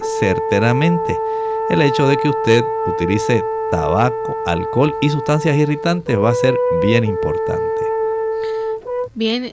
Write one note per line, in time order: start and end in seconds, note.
0.00 6.04 A4
6.06 7.04 B4
7.04 8.81 A4
8.85 9.08 B4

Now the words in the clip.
certeramente el hecho de que usted utilice tabaco, alcohol y sustancias irritantes va a ser bien importante. Bien,